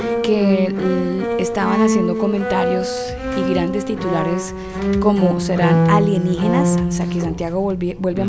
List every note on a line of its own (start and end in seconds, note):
0.00 0.38 A#3
0.38 0.78 G3
0.81 1.19 C4
1.19 1.59 A#3
1.59 2.39 A3
2.39 3.17 B3
3.17 3.97 C4
3.98 4.78 F#3
4.78 5.17 G3
5.17 5.57 F3
5.59 6.39 E3
6.40 7.20 F3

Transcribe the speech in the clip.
que estaban haciendo comentarios y grandes titulares como serán alienígenas, o sea que Santiago vuelve a mm.